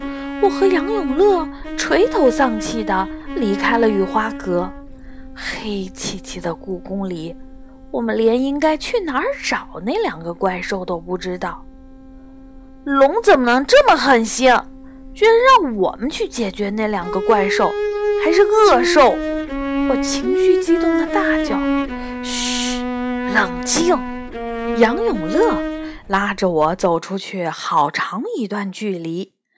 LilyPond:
\new Staff \with { instrumentName = "viola" } { \time 4/4 \tempo 4 = 74 cis'2 dis'2 | cis'2 c'2~ | c'1~ | c'1~ |
c'1~ | c'4 gis'2 f'8 dis'8 | cis'4 fis'8 e'8 dis'8 cis'8 b4~ | b2 ais4 dis'4 | }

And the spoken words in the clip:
我和杨永乐垂头丧气的离开了雨花阁。黑漆漆的故宫里，我们连应该去哪儿找那两个怪兽都不知道。龙怎么能这么狠心，居然让我们去解决那两个怪兽，还是恶兽？我情绪激动的大叫：“嘘，冷静！”杨永乐拉着我走出去好长一段距离，